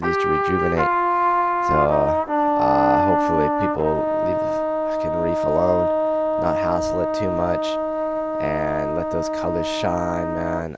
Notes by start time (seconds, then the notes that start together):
0.02 G4
0.77 F4
1.89 D#4
2.27 D4
3.80 D#4